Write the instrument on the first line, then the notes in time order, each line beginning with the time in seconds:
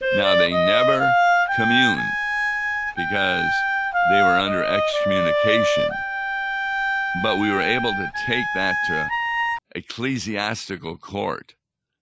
clarinet
0.01 C5
0.23 D5
0.51 D#5
0.98 F5
1.47 G5
1.95 G#5
2.95 G5
3.92 F5
4.44 D#5
4.92 D5
5.89 G5
8.12 G#5
9.09 A#5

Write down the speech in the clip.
Now, they never communed because they were under excommunication. But we were able to take that to ecclesiastical court,